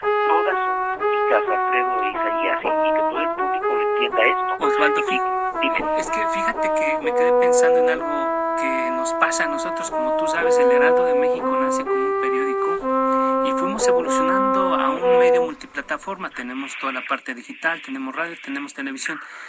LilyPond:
\new Staff \with { instrumentName = "trombone" } { \time 4/4 \tempo 4 = 124 gis'4 fis'4 gis'4 fis'4~ | fis'8 e'4 dis'4 e'8 fis'8 gis'8~ | gis'8 fis'4 gis'4 fis'4 e'8 | dis'8 e'4 dis'4 b4.~ |
b8 e'2.~ e'8~ | e'8 dis'4 b2 c'8~ | c'8 g'2 c'4.~ | c'8 b8 c'2 b4 | }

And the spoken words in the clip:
todas son públicas, Alfredo e Isaías, y, que todo el público lo entienda esto. Osvaldo, dime. Es que fíjate que me quedé pensando en algo que nos pasa a nosotros, como tú sabes, el Heraldo de México nace como un periódico y fuimos evolucionando a un medio multiplataforma. Tenemos toda la parte digital, tenemos radio, tenemos televisión,